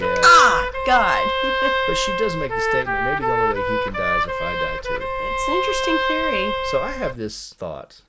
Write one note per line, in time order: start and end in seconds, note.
0.00 0.71 B4
0.73 2.49 C5
2.49 2.84 A4
2.85 3.20 G4
3.21 3.54 A4
3.54 3.90 B4
3.93 4.27 D5
4.27 4.80 C5
4.84 4.99 B4
4.99 7.13 C5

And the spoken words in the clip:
Like, Yeah. ah, God. But she does make the statement, maybe the only way he can die is if I die too. it's an interesting theory. So I have this thought.